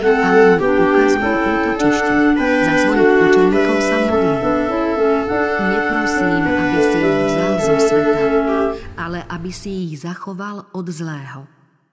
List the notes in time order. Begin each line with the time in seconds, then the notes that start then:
0.00 A3 C4 A4 F#5
0.58 B3 D4 G4 G5
1.20 C#4 E4 A4
1.77 D4 F#5
2.36 B3 B4 G5
2.91 A3 F#4 F#5
3.51 G3 B4 E5
4.10 A3 C#4 A4
4.40 B3 D4
4.68 C#4 E4
4.96 A3 C#4
5.26 D4 F#5
6.15 C#4
6.45 B3 B4
6.73 A3
7.00 G3 E5
7.58 A3 C#4 A4
7.88 D4
8.16 C#4
8.47 G4